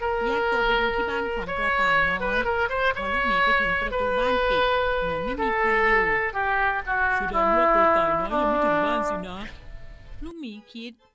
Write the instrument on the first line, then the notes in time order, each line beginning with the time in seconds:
oboe
0.00 A#4
1.46 C#5
2.20 B4
2.44 A#4
2.69 C5
2.95 C#5
3.91 B4
5.37 A4
6.33 G4
6.86 F#4
7.32 E4
8.29 D4